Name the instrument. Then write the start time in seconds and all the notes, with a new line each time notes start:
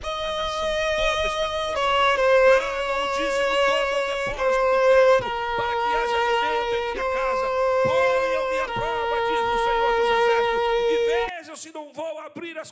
violin
0.03 D#5
1.75 C#5
2.16 C5
2.60 C#5
4.37 C5
5.21 A#4
6.96 C5
8.67 A#4